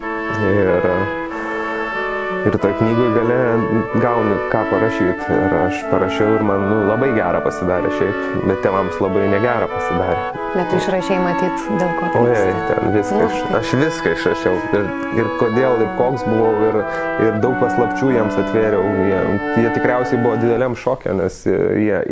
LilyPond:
<<
  \new Staff \with { instrumentName = "flute" } { \time 4/4 \tempo 4 = 93 cis''4 b'4 cis''4 d''4 | e''8 d''8 cis''4 d''4 e''4 | fis''4 e''4 d''2~ | d''2 e''4 fis''4 |
gis''4 a''4 gis''4 fis''4~ | fis''4 gis''2. | fis''2 e''4 fis''4 | e''2 fis''2 | }
  \new Staff \with { instrumentName = "oboe" } { \time 4/4 a'4 gis'4 a'2 | b'4 a'2.~ | a'4. g'8 fis'2 | a'4 b'4 cis''4 d''8 cis''8 |
b'4 cis''4 gis'4 cis''4 | b'2. cis''4~ | cis''4 b'8 a'8 g'4 fis'4 | b'4 a'2. | }
  \new Staff \with { instrumentName = "clarinet" } { \time 4/4 e'2. fis'4 | e'2 fis'4 e'4 | d'4 cis'4 a2 | fis'4. gis'8 a'2 |
gis'8 fis'8 e'2. | dis'4 e'2.~ | e'4 dis'4 e'4 d'4~ | d'4 cis'4 d'4 cis'4 | }
  \new Staff \with { instrumentName = "bassoon" } { \time 4/4 a4 e4 a4 gis8 fis8 | gis4 a4 b4 cis'4 | d'4 a4 d2 | d'8 cis'8 b4 a4 b4 |
e'8 dis'8 cis'4 b4 a4 | b4 e4 e'8 dis'8 cis'8 b8 | a8 fis8 b4 e4 fis4 | g4 a4 d2 | }
>>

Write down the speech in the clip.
Ir, ir toj knygui gale gauni ką parašyti. Ir aš parašiau ir man nu, labai gerą pasidarė šiaip, bet tėvams labai negerą pasidarė. Bet išrašiai matyt dėl ko. O jei, ten viską, nu, iš, aš viską išrašiau. Ir, ir kodėl, ir koks buvau, ir, ir daug paslapčių jiems atvėriau. Jie, jie tikriausiai buvo dideliam šokė, nes jie